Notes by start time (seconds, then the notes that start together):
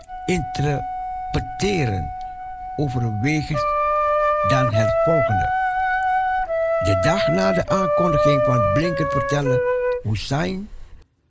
0.00 F#5
3.53 D5
4.72 E5
5.28 F#5
6.46 E5
7.67 D5
8.82 C#5
9.43 B4